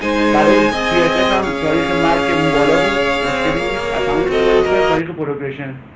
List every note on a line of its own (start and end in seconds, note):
0.00 0.72 G#3
0.00 0.71 D#4
0.00 0.71 C5
0.00 1.42 G#5
0.71 1.43 C4
0.71 3.94 G#4
0.71 1.41 D#5
1.41 3.21 C#4
1.41 4.27 C#5
1.41 4.28 F5
3.23 3.56 C4
3.56 4.28 A#3
3.95 4.99 F#4
4.28 4.64 C4
4.28 4.64 A4
4.28 4.99 D#5
4.64 4.99 A#3
4.64 4.99 A#4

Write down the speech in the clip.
برای PFS هم تاریخ مرگ اون بالا بود. مشکلی نیست. از همون استفاده می‌کنیم. تاریخ progression